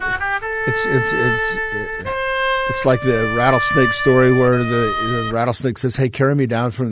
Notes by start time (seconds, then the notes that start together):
0.00 F#4
0.19 G4
0.41 A4
2.04 C5
2.88 D5
4.51 D#5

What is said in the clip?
it's it's it's. It's like the rattlesnake story where the, the rattlesnake says, "Hey, carry me down from